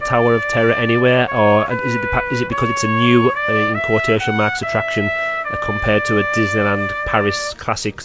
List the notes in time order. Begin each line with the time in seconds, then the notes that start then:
0.00 D5
1.26 C#5
1.69 B4
2.50 C#5
3.34 D5
3.74 E5
4.19 F#5
4.62 E5
5.44 D5